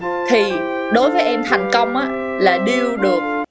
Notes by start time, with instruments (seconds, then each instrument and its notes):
0.00 tuba F4, trombone F4, horn C5, trumpet A5
0.49 tuba E4, trombone G4, trumpet G5
0.97 tuba D4, trombone A4, trumpet F5
1.47 tuba G3, trombone G4, horn B4
1.96 tuba C4, horn C5, trumpet E5
2.97 tuba D4, trombone F4, horn A#4, trumpet F5
3.21 horn A4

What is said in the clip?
thì đối với em thành công á là điêu được